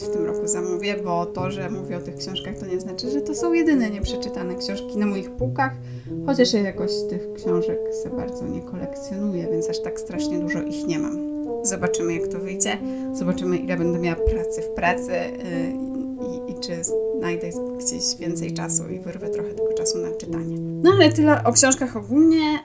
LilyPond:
\new Staff \with { instrumentName = "tuba" } { \time 4/4 \tempo 4 = 89 gis2 cis2 | fis8 gis8 ais8 fis8 b2 | b,4 e8 fis8 gis4 a4 | b4 cis'4 a4 d'4~ |
d'4 ais8 a8 g4 c'4~ | c'8 b8 a4 b4 c'4 | b4 a4 b4 e4 | fis8 gis8 a4 e4 a,4 | }